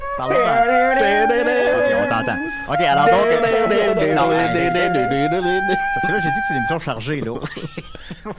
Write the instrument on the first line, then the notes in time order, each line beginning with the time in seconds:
flute
0.00 C#5
0.24 D#5
0.46 F5
0.89 G5
1.32 G#5
2.71 F5
3.16 E5
4.08 F5
5.40 G5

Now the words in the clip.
Parlons Ok, on t'entend. Ok, alors donc. non, hey, parce que là, j'ai dit que c'est une émission chargée, là.